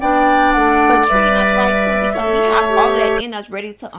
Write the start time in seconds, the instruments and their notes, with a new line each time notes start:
0.00 bassoon B3, clarinet D4, oboe D5, flute G5
0.52 bassoon A3, flute F#5
1.07 bassoon G3, clarinet B4, flute E5
2.13 bassoon A3, clarinet A4, oboe C#5
2.69 clarinet G4